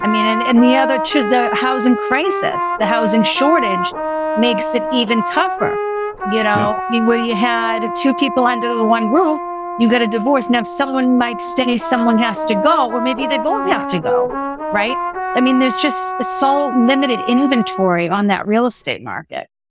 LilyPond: \new Staff \with { instrumentName = "trombone" } { \time 4/4 \tempo 4 = 107 f'4 dis'4 gis'2 | g'8 f'8 dis'4 f'4 dis'4~ | dis'4 f'8 fis'8 gis'4 fis'4~ | fis'4 f'2.~ |
f'1~ | f'4 e'4 dis'4 e'8 dis'8 | cis'4 b8 cis'8 dis'8 f'8 fis'4~ | fis'1 | }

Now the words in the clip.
I mean, and, and the other two, the housing crisis, the housing shortage makes it even tougher. You know, yeah. where you had two people under the one roof, you get a divorce. Now, if someone might stay, someone has to go, or maybe they both have to go. Right. I mean, there's just so limited inventory on that real estate market.